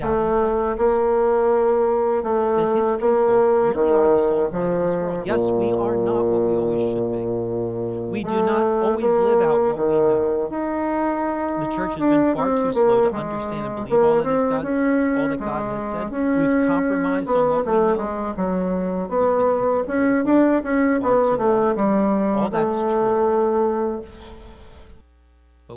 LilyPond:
\new Staff \with { instrumentName = "bassoon" } { \time 4/4 \tempo 4 = 80 a4 ais2 a4 | ais4 dis4 f4 ais,4~ | ais,2. a4 | ais4 dis4 dis'2 |
d'8 c'8 ais8 gis4 ais8 c'8 cis'8~ | cis'8 gis4 cis'4. b8 a8 | gis8 fis4 b4 cis'8 d'8 cis'8 | b8 a8 g4 a2 | }